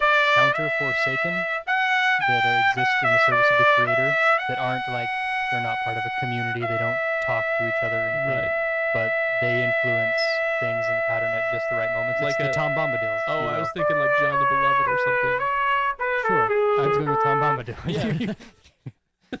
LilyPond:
\new Staff \with { instrumentName = "trumpet" } { \time 4/4 \tempo 4 = 109 d''4 e''2 fis''4 | g''4 fis''8 e''8 d''4 e''4 | fis''1 | e''1~ |
e''1~ | e''1~ | e''4 d''4 cis''4 b'4 | cis''4 b'8 a'8 gis'4 a'4 | }